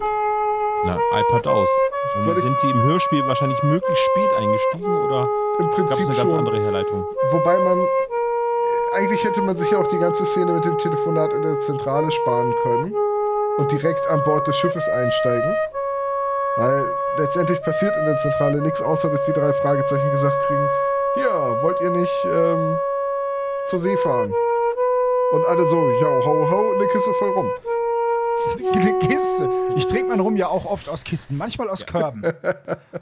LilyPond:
\new Staff \with { instrumentName = "saxophone" } { \time 4/4 \tempo 4 = 63 gis'4 ais'8 c''8 cis''2 | c''4 gis'2~ gis'8 c''8~ | c''8 ais'4. gis'2~ | gis'8 ais'4 gis'4 cis''4 dis''8~ |
dis''8 cis''2 dis''4 cis''8~ | cis''1~ | cis''4 b'8 ais'8 b'2~ | b'4 ais'4 fis'2 | }